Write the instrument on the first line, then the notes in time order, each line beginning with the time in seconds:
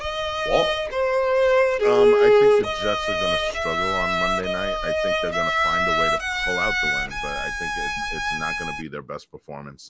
violin
0.00 D#5
0.91 C5
1.79 G#4
2.64 D#5
3.54 E5
4.43 D#5
5.31 E5
6.19 F#5
7.10 G#5